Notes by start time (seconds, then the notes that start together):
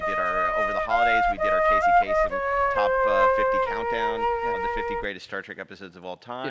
0.00 D#5
0.88 F5
1.37 D#5
1.81 F5
2.05 D#5
2.29 C#5
2.75 C5
3.65 A#4